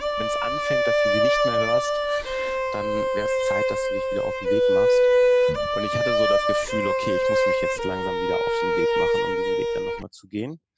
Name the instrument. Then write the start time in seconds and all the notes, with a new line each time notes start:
violin
0.00 D5
2.24 C5
4.44 B4
5.55 D5
6.68 C5
7.77 A#4